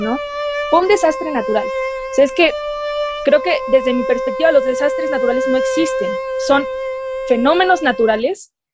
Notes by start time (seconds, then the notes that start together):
0.00 D5
0.84 C5
2.48 D5
3.28 C5